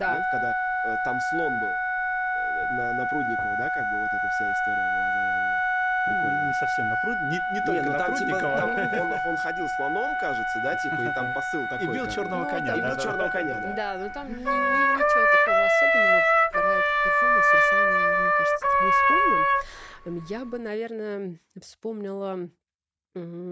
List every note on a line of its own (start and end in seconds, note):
0.00 14.45 F#5
14.45 14.96 C#5
14.99 15.47 D5
15.47 16.50 E5
16.53 18.60 D5
18.62 19.65 C#5